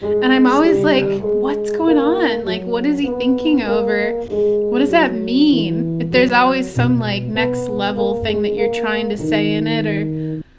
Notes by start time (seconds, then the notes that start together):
0.01 G#3
0.63 G3
1.21 G#3
1.87 A#3
2.44 F#3
3.03 B3
3.66 A#3
4.30 G#3
4.88 F#3
5.49 E3
6.12 F#3
6.75 B2
7.35 B3
7.96 A#3
8.26 G#3
8.57 A#3
9.19 D#3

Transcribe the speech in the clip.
and I'm always Stand like, out. what's going on? Like, what is he thinking over? what does that mean? If there's always some like next level thing that you're trying to say in it, or